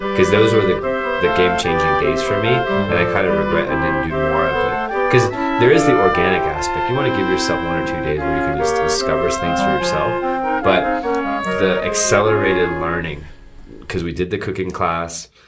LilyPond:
<<
  \new Staff \with { instrumentName = "flute" } { \time 4/4 \tempo 4 = 147 d''2 e''4 f''4 | g''4 e''4 f''8 e''8 d''4~ | d''4 c''4 e''4 fis''4 | g''4 a''4 f''4 g''4 |
a''4 g''2. | f''2 e''4 f''4 | gis''4 g''4 f''4 fis''8 f''8 | dis''2 cis''2 | }
  \new Staff \with { instrumentName = "oboe" } { \time 4/4 b'2 c''2 | d''4 c''2. | b'4 g'4 c''2 | d''4 e''4 d''4. c''8~ |
c''1 | gis'4 cis''4 c''2~ | c''4. ais'8 gis'4 cis''4~ | cis''4 c''4 gis'2 | }
  \new Staff \with { instrumentName = "clarinet" } { \time 4/4 g'2. a'4 | g'2 f'8 g'8 a'4 | g'8 f'8 e'4 g'4 a'4 | g'8 fis'8 e'4 a'4 g'4 |
f'4 e'2. | f'4 g'2 c'4 | f'4. dis'8 f'8 dis'8 cis'4 | ais'4 gis'8 fis'8 f'2 | }
  \new Staff \with { instrumentName = "bassoon" } { \time 4/4 g2 c'8 b8 a4 | b4 c'8 b8 a8 g8 f4 | g4 c4 c'4 b8 a8 | b4 cis'4 d'4 e'4 |
f'4 c'2. | cis'4 ais4 c'4 gis8 g8 | f4 c'4 cis'8 c'8 ais8 gis8 | fis4 gis4 cis2 | }
>>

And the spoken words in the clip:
Because those were the the game changing days for me, and I kind of regret I didn't do more of it. Because there is the organic aspect. You want to give yourself one or two days where you can just discover things for yourself, but the accelerated learning because we did the cooking class,